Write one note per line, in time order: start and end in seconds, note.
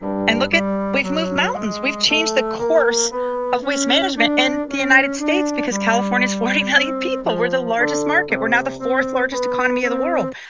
0.01 0.50 G2
0.50 1.02 G3
1.02 1.54 F#3
1.54 2.05 G#3
2.08 2.58 A3
2.58 3.09 A#3
3.10 3.61 B3
3.61 4.13 C#4
4.16 4.68 D4
4.68 5.18 C#4
5.18 5.70 D4
5.70 6.72 G3
6.72 7.24 C4
7.24 7.76 F3
7.76 8.27 D3
8.27 8.78 C3
8.78 9.30 C4
9.30 9.82 B3
9.82 10.33 C4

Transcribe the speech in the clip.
and look at we've moved mountains we've changed the course of waste management in the United States because California's 40 million people. We're the largest market. We're now the fourth largest economy of the world.